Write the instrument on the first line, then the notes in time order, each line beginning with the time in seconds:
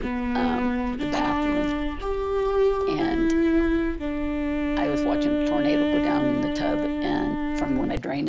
viola
0.02 B3
0.99 D4
2.00 G4
2.98 E4
3.98 D4